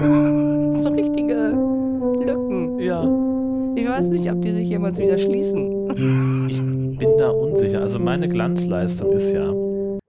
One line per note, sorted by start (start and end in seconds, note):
0.00 1.50 D4
1.51 1.99 C4
1.99 2.99 B3
3.01 3.95 C4
3.95 4.95 F3
4.99 5.96 G3
5.96 6.96 C3
7.01 7.50 A3
7.50 7.98 G3
7.98 8.98 F3
9.01 10.00 G3